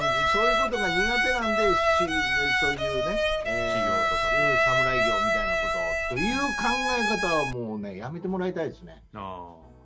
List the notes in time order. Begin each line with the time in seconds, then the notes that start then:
0.00 E5
0.72 F#5
1.42 E5
2.07 F#5
2.77 D#5
3.44 E5
6.15 G#5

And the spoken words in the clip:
そういうことが苦手なんでしそういうね、え修行とか侍業みたいなことという考え方はもうねやめてもらいたいですね、あ